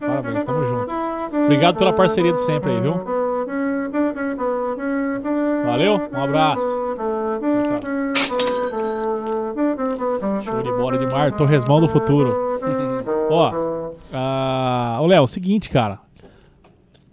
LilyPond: \new Staff \with { instrumentName = "bassoon" } { \time 4/4 \tempo 4 = 138 d'8 cis'16 d'16 b4 e'4 d'4 | a4 b4 fis4 b4 | cis'4 d'8 cis'8 b4 cis'4 | d'2 cis'4 b4 |
a4 d'4 cis'4 b4 | a2 d'8 c'8 b8 g8 | a8 b8 c'4 gis4 a4 | b4 c'4 dis4 e4 | }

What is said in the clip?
Parabéns. Tamo junto. Obrigado pela parceria de sempre aí, viu? Valeu, um abraço. Tchau, tchau. Show de bola de mar, Torresmão do futuro. Ó, ô Léo, seguinte, cara.